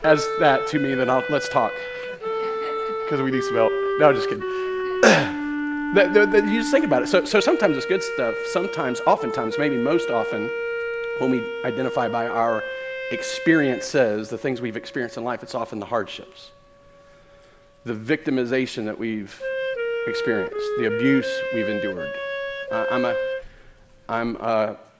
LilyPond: \new Staff \with { instrumentName = "clarinet" } { \time 4/4 \tempo 4 = 82 a'4 b'2 a'4~ | a'8 g'4. fis'4 d'4~ | d'2 ais'2~ | ais'8 a'8 ais'2.~ |
ais'4 c''2 cis''4~ | cis''1~ | cis''2~ cis''8 c''8 ais'4 | gis'8 ais'8 c''4 cis''4 c''4 | }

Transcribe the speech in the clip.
as that to me, then I'll, let's talk. Because we need some help. No, just kidding. The, the, the, you just think about it. So, so sometimes it's good stuff. Sometimes, oftentimes, maybe most often, when we identify by our experiences, the things we've experienced in life, it's often the hardships, the victimization that we've experienced, the abuse we've endured. Uh, I'm, a, I'm a,